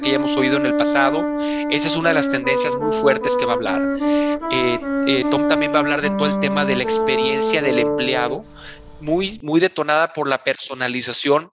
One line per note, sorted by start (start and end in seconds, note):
0.00 2.00 D4
2.00 2.40 C#4
2.43 2.78 B3
2.78 3.19 A3
3.19 3.59 B3
3.63 3.98 C#4
3.98 4.38 D4
4.40 4.80 E4
4.80 5.19 C#4
5.19 5.99 D4
6.01 6.81 G3
6.82 7.57 A3
7.57 8.37 D3